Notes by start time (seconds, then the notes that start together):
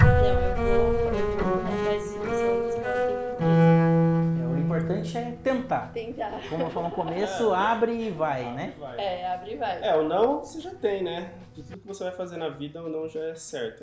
0.00 B3
0.56 A#3
1.12 G#3
1.42 F#3
1.68 G#3
2.27 A#3
2.83 B3
3.39 E3
5.09 B3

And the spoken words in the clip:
Não, eu vou, eu vou correr atrás dos meus sonhos e vou abrir minha empresa. É, o importante é tentar. Tentar. Como eu falei no começo, é, abre e vai, abre né? Vai. É, abre e vai. É, o não você já tem, né? De tudo que você vai fazer na vida, o não já é certo.